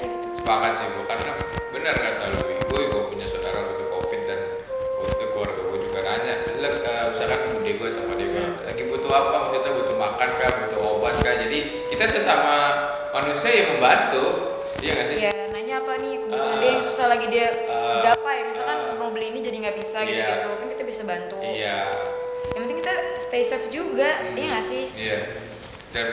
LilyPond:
\new Staff \with { instrumentName = "horn" } { \time 4/4 \tempo 4 = 77 f'4 ais'2 c''4 | ais'2 c''4 ais'4~ | ais'4 a'4 f'4 ais'4 | c''4 ais'8 a'4. b'8 cis''8 |
d''2 cis''4 a'4~ | a'1~ | a'1 | b'2 a'8 g'8 fis'4 | }